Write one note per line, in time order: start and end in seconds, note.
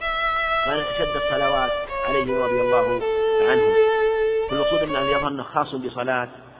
0.00 0.74 E5
0.74 1.86 D5
1.88 2.26 C#5
2.27 2.99 B4
2.99 4.48 A4
4.48 4.86 D5
4.87 5.25 C#5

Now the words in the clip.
كان أشد الصلوات عليهم رضي الله عنهم. فالمقصود أنه يظهر خاص بصلاة